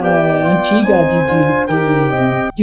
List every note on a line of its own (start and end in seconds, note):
0.00 0.83 B3
0.00 0.42 G4
0.00 0.85 D5
0.00 0.82 G5
0.43 0.83 F4
0.82 1.27 C4
0.82 1.25 D#4
0.82 1.68 C5
0.82 1.65 G#5
1.26 1.68 D4
1.26 1.68 F4
1.67 2.10 D#4
1.67 2.50 G4
1.67 2.10 A#4
1.67 2.50 G5
2.10 2.50 C4
2.10 2.50 D#5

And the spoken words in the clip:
antiga de, de, de, de